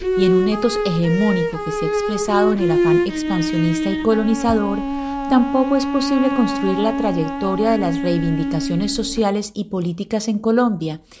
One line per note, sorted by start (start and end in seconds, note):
0.01 0.51 F#4
0.51 1.03 G#4
1.03 1.53 A#4
1.53 2.28 G#4
2.28 2.54 F#4
2.59 3.08 F4
3.08 4.08 D#4
4.08 9.21 C#4